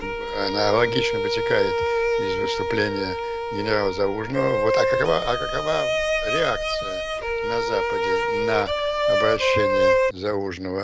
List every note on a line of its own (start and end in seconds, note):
0.00 4.33 A#4
4.33 5.04 C5
5.04 7.21 D#5
7.21 8.65 A#4
8.66 9.38 D5
9.38 10.11 C5